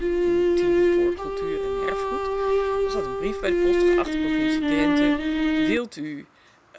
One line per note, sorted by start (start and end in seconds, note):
0.00 1.15 F4
1.17 3.46 G4
3.46 4.03 F4
4.05 4.61 D#4
4.61 5.19 D4
5.19 5.76 D#4